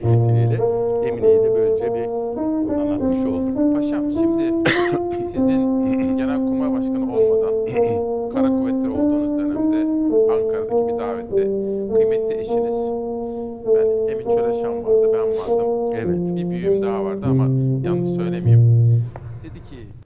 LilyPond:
\new Staff \with { instrumentName = "tuba" } { \time 4/4 \tempo 4 = 101 ais,4 ais4 a4 ais4 | dis'8 d'8 c'4 d'4 e'4 | f'4 c'2. | a4 ais4 c'4 d'4 |
dis'4 a4 ais4 g4 | a4 ais2 a4 | ais4 a4 ais4 f4 | g4 c4 f4 ais,4 | }